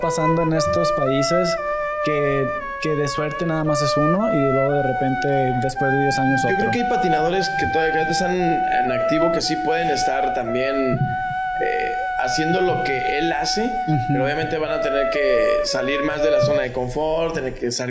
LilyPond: \new Staff \with { instrumentName = "flute" } { \time 4/4 \tempo 4 = 115 b'4 d''4 e''4 d''4~ | d''4 cis''2 d''4 | e''4 fis''2 g''4~ | g''4 fis''4 g''2 |
fis''4 e''4 fis''2 | e''4 fis''2.~ | fis''1 | e''4 d''4 cis''4 d''4 | }